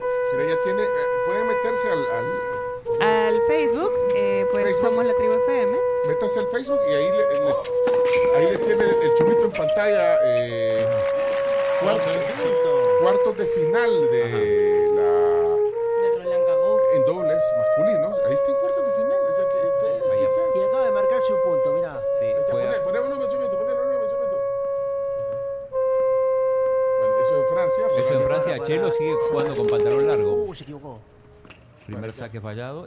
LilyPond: \new Staff \with { instrumentName = "horn" } { \time 4/4 \tempo 4 = 63 b'2. ais'4 | b'2. cis''4 | b'4 ais'4 dis''4 cis''4~ | cis''4 b'4 ais'4 gis'4~ |
gis'8 ais'8 c''4 dis''4 cis''4~ | cis''4 c''2 cis''4~ | cis''2. c''4~ | c''2 ais'4 gis'4 | }